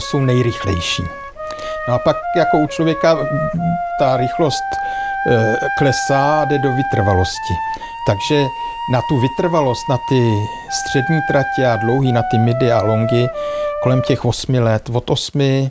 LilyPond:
\new Staff \with { instrumentName = "flute" } { \time 4/4 \tempo 4 = 135 cis''2. dis''4~ | dis''4 f''4 cis''4 dis''4 | f''2 g''2~ | g''1~ |
g''8 a''4 ais''2~ ais''8~ | ais''1 | g''2. fis''4 | e''2 d''2 | }